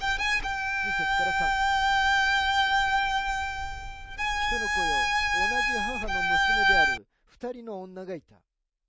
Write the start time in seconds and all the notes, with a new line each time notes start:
0.00 G5
0.18 G#5
0.43 G5
4.17 G#5
6.07 G5